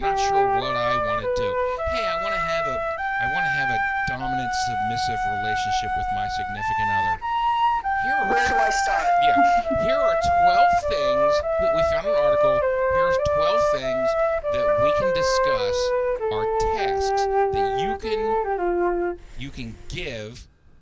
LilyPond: \new Staff \with { instrumentName = "flute" } { \time 4/4 \tempo 4 = 100 g'4 d''4 b'4 e''4~ | e''4 g''2 fis''4~ | fis''2. a''4 | ais''4 g''2 f''4 |
e''4 f''4 d''4 e''4 | d''4 c''4 d''4 e''4 | d''4 c''4 b'4 a'4 | g'2 a'8. g'16 f'4 | }